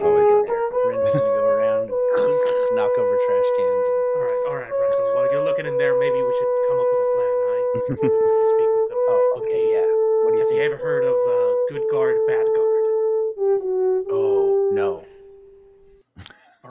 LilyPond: \new Staff \with { instrumentName = "horn" } { \time 4/4 \tempo 4 = 128 gis'4 ais'8 b'8 cis''2 | b'1~ | b'2 cis''2 | b'1~ |
b'4 a'2 b'4 | a'2. b'4~ | b'4 a'2.~ | a'8 g'8 fis'4 g'2 | }